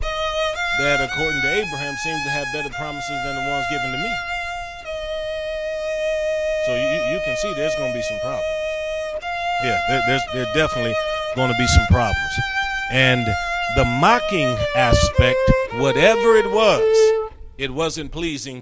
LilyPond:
\new Staff \with { instrumentName = "violin" } { \time 4/4 \tempo 4 = 111 dis''4 f''4 fis''4 gis''4~ | gis''4 f''2.~ | f''4 dis''2.~ | dis''1~ |
dis''4 f''2 dis''4~ | dis''4 f''4 g''2 | f''2 dis''4 d''4 | c''4 ais'2 a'4 | }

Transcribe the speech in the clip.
that, according to Abraham, seems to have better promises than the ones given to me. So you, you can see there's going to be some problems. Yeah, there, there's there definitely going to be some problems. And the mocking aspect, whatever it was, it wasn't pleasing